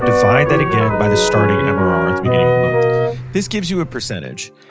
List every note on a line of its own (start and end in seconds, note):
0.00 0.45 B3
0.00 0.45 F#4
0.00 0.67 B4
0.00 0.45 D5
0.45 0.66 E3
0.45 0.70 G4
0.45 0.89 C#5
0.66 0.89 F#3
0.66 0.80 F#4
0.66 0.91 A#4
0.80 0.90 E4
0.89 1.11 G#3
0.89 1.35 D#4
0.89 1.79 G#4
0.89 1.77 B4
1.11 1.33 F#3
1.33 1.56 F3
1.33 2.25 C#4
1.57 1.78 C#3
1.77 2.23 F#3
1.77 3.13 F#4
1.77 2.21 A#4
2.24 3.13 B2
2.24 2.70 B3
2.24 3.14 D#5
2.70 3.15 A#3